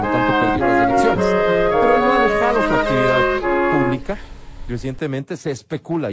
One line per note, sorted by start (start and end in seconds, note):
0.00 0.57 G#3
0.00 0.57 D#4
0.00 0.58 C5
0.00 0.29 G#5
0.29 0.58 F#5
0.57 1.14 C#4
0.57 0.86 F4
0.57 0.87 G#4
0.57 1.15 F5
0.88 1.15 F#4
0.88 1.16 A#4
1.15 1.43 F#3
1.15 2.54 G#4
1.15 1.70 C5
1.15 1.71 D#5
1.44 1.72 F3
1.70 1.98 D#3
1.70 2.54 C#5
1.70 1.99 F5
1.98 2.27 C#3
1.98 2.27 F#5
2.27 3.41 G#3
2.27 3.40 D#5
2.54 2.83 D#4
2.54 2.68 C5
2.69 2.83 A#4
2.85 3.11 G#4
2.85 3.41 C5
3.11 3.40 F#4
3.40 3.99 C#3
3.40 3.96 F4
3.40 3.98 G#4
3.40 3.97 C#5